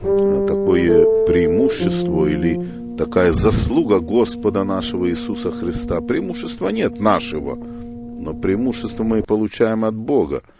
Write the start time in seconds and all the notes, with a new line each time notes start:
0.02 G3
0.87 A3
1.79 F3
2.66 A#3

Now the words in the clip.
а, такое преимущество или такая заслуга Господа нашего Иисуса Христа. Преимущества нет нашего, но преимущество мы получаем от Бога,